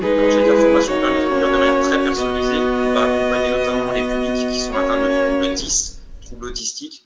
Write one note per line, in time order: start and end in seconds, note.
0.00 0.87 G#3
0.00 0.43 D#4
0.00 0.85 G#4
0.00 0.87 B4
0.43 0.86 E4
0.85 2.16 A#3
0.85 1.30 D#4
0.85 5.57 F#4
0.85 2.16 C#5
1.30 2.16 C#4
2.16 4.73 B3
2.16 4.74 B3
2.16 4.72 D#5
4.72 5.58 A#3
4.72 5.59 C#4
4.72 5.57 C#5